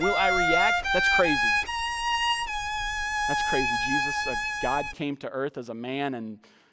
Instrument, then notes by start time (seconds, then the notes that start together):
violin
0.00 F5
0.84 G5
1.23 G#5
1.66 A#5
2.47 G#5